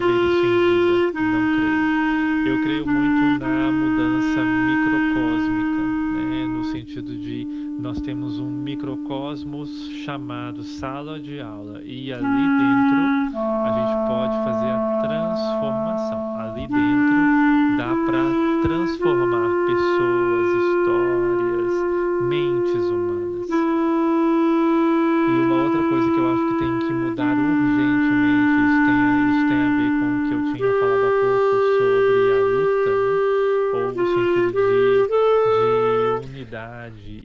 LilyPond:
\new Staff \with { instrumentName = "clarinet" } { \time 4/4 \tempo 4 = 53 f'4 dis'4. d'8 dis'4~ | dis'2 d'2~ | d'2~ d'8. cis'4 a16~ | a2~ a8. d'4 e'16~ |
e'8. f'2.~ f'16~ | f'8. e'2.~ e'16 | d'2. g'4~ | g'2 f'8 g'8 a'4 | }